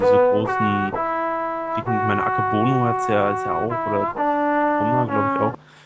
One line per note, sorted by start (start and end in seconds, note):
0.00 0.44 B3
0.46 0.93 F#4
0.94 1.86 E4
1.86 3.69 F#4
3.69 4.15 E4
4.17 5.07 D4
5.07 5.53 C#4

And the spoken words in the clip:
diese großen, dicken, ich meine, Akebono hat's ja, ist ja auch, oder Homna, glaube ich auch.